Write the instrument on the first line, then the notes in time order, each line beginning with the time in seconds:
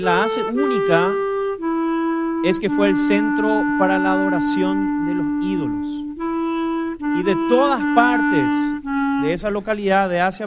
clarinet
0.00 A4
0.54 G4
1.58 E4
2.63 D4
6.16 E4
6.99 D4
7.22 E4
7.76 D4
8.81 C#4